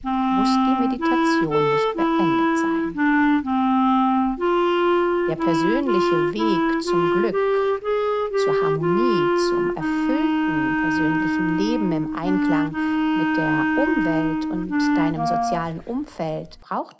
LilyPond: \new Staff \with { instrumentName = "clarinet" } { \time 4/4 \tempo 4 = 123 c'2 e'4 a'4 | e'2 d'4 c'4~ | c'4 f'2 e'4 | f'4 e'4 f'4 g'4 |
gis'4 g'4 f'2 | dis'1~ | dis'4 d'4 dis'2~ | dis'2 d'4 ais4 | }